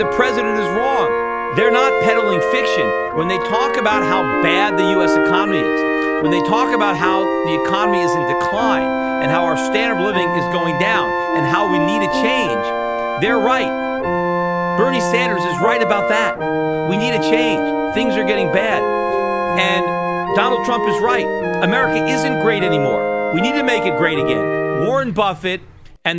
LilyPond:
<<
  \new Staff \with { instrumentName = "trumpet" } { \time 4/4 \tempo 4 = 77 cis''2 f''4 dis''4 | cis''4 c''4 ais'4 dis''4 | ais''2 a''4 g''4~ | g''4 a''2. |
g''2 a''2 | f''4 g''2. | gis''2 ais''4. gis''8 | g''4 f''2 dis''4 | }
  \new Staff \with { instrumentName = "horn" } { \time 4/4 gis'4 ais'4 c''2 | ais'4 dis'8 f'8 g'4 ais'4~ | ais'4 c''2.~ | c''2. d''4~ |
d''4 c''2. | d''4 ais'2 c''4~ | c''2 ais'8 gis'8 ais'4~ | ais'4 c''4 ais'2 | }
  \new Staff \with { instrumentName = "trombone" } { \time 4/4 f'1~ | f'8 g'8 gis'4 dis'4 g'4 | f'4 g'4 f'4 e'4~ | e'4 f'2.~ |
f'4 e'4 f'2~ | f'4 dis'2. | f'2. dis'4~ | dis'2 d'4 g'4 | }
  \new Staff \with { instrumentName = "tuba" } { \time 4/4 cis'4 ais4 a2 | ais4 c'8 d'8 dis'2 | d'4 e'4 f'4 c'4~ | c'4 f4 f'8 e'8 d'8 c'8 |
ais4 c'4 f2 | ais4 dis4 dis'8 d'8 c'8 ais8 | gis8 g8 f4 g8 gis8 g8 f8 | dis4 gis4 ais4 dis4 | }
>>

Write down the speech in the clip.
the president is wrong. They're not peddling fiction when they talk about how bad the U.S. economy is, when they talk about how the economy is in decline and how our standard of living is going down and how we need a change. They're right. Bernie Sanders is right about that. We need a change. Things are getting bad. And Donald Trump is right. America isn't great anymore. We need to make it great again. Warren Buffett and